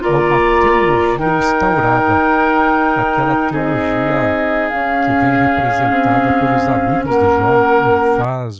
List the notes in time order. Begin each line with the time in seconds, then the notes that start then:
0.00 A#3 F4 D5 A#5
1.17 D#4 A#4 G5
3.52 C4 G#4 D#5
4.68 C#4 F5
5.90 C4
7.05 A#3 A#4 F#5